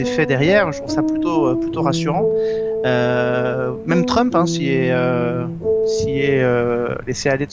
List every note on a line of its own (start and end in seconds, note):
0.00 0.43 B3
0.44 0.87 C#4
0.87 1.29 D#4
1.29 1.72 E4
1.73 2.16 E3
2.16 3.88 A3
3.88 4.30 B3
4.30 5.60 E3
5.62 6.48 A3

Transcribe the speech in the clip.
effets derrière. Je trouve ça plutôt euh, plutôt rassurant. Euh, même Trump, hein, s'y est euh, s'y est laissé aller de